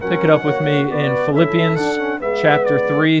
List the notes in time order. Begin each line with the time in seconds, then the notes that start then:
0.00 F#3 C#4 A#4 F#5
0.41 A#3 F#4 C#5
0.89 B3 B4 D5
1.31 C#4 E4 A4 E5
1.75 D4 F#5
1.97 C#4
2.18 G#3 B3 B4 E5
2.64 D5